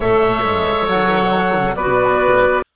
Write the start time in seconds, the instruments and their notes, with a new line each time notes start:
0.00 bassoon A3, clarinet A4, oboe C#5, flute E5
0.44 bassoon G#3
0.88 bassoon F#3, flute F#5
1.75 bassoon B3, clarinet F#4, oboe B4, flute D5